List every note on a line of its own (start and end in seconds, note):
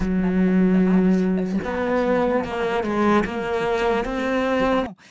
0.00 1.58 F#3
1.64 2.44 B3
2.44 2.83 A#3
2.83 3.24 G#3
3.24 4.04 A#3
4.04 4.85 C4